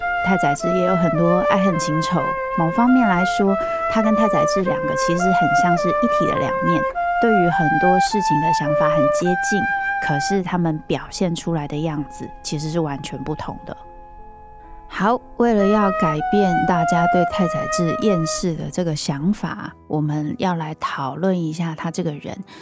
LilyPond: \new Staff \with { instrumentName = "flute" } { \time 4/4 \tempo 4 = 104 f''4 e''4 d''4 c''4~ | c''4 f''4 e''4 d''4 | c''4 f''4 d''4 c''4 | f''4 g''4 a''4 d''4 |
g''2 gis''2~ | gis''1~ | gis''2. dis''4 | fis''4 f''4 dis''2 | }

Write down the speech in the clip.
太宰治也有很多爱恨情仇。某方面来说，他跟太宰治两个其实很像是一体的两面，对于很多事情的想法很接近。可是他们表现出来的样子其实是完全不同的。好，为了要改变大家对太宰治厌世的这个想法，我们要来讨论一下他这个人，